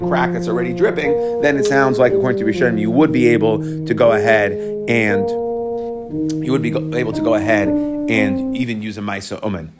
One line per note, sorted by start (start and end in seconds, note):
0.00 1.01 F3
1.03 1.52 A#3
1.52 2.03 G#3
2.08 2.54 G3
2.54 3.04 F3
3.04 4.04 D#3
4.04 5.06 G#3
5.08 6.09 A#3
6.09 7.11 D#3
7.11 7.62 D#4
7.65 8.14 D4
8.14 8.63 C4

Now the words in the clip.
crack that's already dripping, then it sounds like, according to Rishonim, you would be able to go ahead and you would be able to go ahead and even use a Maisa Uman.